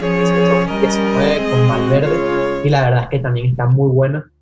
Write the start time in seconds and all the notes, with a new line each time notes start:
0.00 F3 C#4 G#4 C#5
0.67 G3 A#4 D#5
1.33 G#3 C4 G#4
1.71 F#4
2.02 C#3 G#3 F4 C#5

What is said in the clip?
2018-2019 con Valverde. Y la verdad es que también está muy buena.